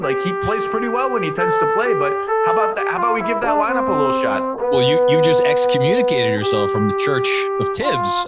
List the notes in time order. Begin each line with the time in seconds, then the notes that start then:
0.02 G4
1.37 A4
1.84 G4
2.27 A4
2.77 G4
2.96 F4
3.20 E4
3.44 D4
3.66 C4
4.59 B3
6.41 G4
7.83 F4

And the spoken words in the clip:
Like he plays pretty well when he tends to play. But how about that? How about we give that lineup a little shot? Well, you you've just excommunicated yourself from the Church of Thibs.